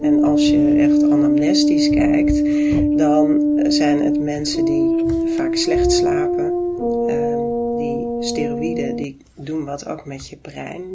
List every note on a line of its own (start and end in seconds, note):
0.00 4.53 D4
4.53 5.64 E4
5.64 6.78 F4
6.79 9.04 A#3